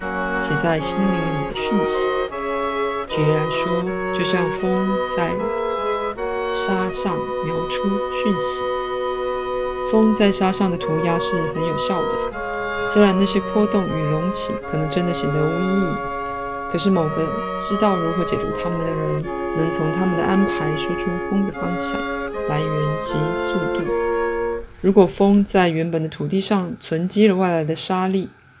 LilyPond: <<
  \new Staff \with { instrumentName = "oboe" } { \time 4/4 \tempo 4 = 78 fis'4 cis''4 dis''4 e''4 | dis''4 cis''4 dis''4 e''4 | fis''4 dis''2.~ | dis''2 cis''4 dis''4 |
f''4 dis''2 f''4~ | f''2 dis''2~ | dis''4 cis''2. | f''4 dis''4 f''4 cis''4 | }
  \new Staff \with { instrumentName = "saxophone" } { \time 4/4 cis'4 gis'4 ais'8 c''8 cis''4 | b'4 ais'4 b'2 | cis''4 b'2.~ | b'2 cis''4 b'4 |
cis''2 c''4 cis''4~ | cis''1 | c''4 gis'2. | cis''4 c''2 ais'4 | }
  \new Staff \with { instrumentName = "viola" } { \time 4/4 ais4 cis'4 fis'4 gis'4 | fis'2. gis'4 | fis'1~ | fis'1 |
gis'4 ais'4 gis'2~ | gis'2 ais'4 gis'4~ | gis'8 fis'8 f'2. | gis'2 f'2 | }
  \new Staff \with { instrumentName = "bassoon" } { \time 4/4 fis4 f4 dis4 cis4 | dis8 e8 fis4 b4 ais8 gis8 | ais4 b2.~ | b2 ais4 b8 ais8 |
gis4 fis4 gis4 cis4~ | cis2 fis4 gis4 | gis,4 cis2. | cis'4 gis4 a4 ais4 | }
>>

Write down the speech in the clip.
写在心灵里的讯息。举例来说，就像风在沙上描出讯息。风在沙上的涂鸦是很有效的，虽然那些波动与隆起可能真的显得无意义，可是某个知道如何解读他们的人，能从他们的安排说出风的方向、来源及速度。如果风在原本的土地上存积了外来的沙粒，